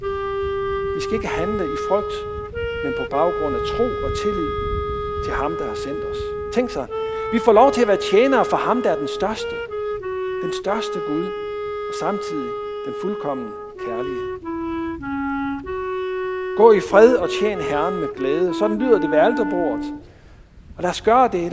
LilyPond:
\new Staff \with { instrumentName = "clarinet" } { \time 4/4 \tempo 4 = 96 g'2 gis'2 | ais'4 gis'2.~ | gis'2. a'4 | gis'2. ais'8 gis'8 |
fis'4 gis'2.~ | gis'2 fis'4 e'4 | cis'4 fis'2 e'8 fis'8 | gis'4 fis'8 e'8 d'2 | }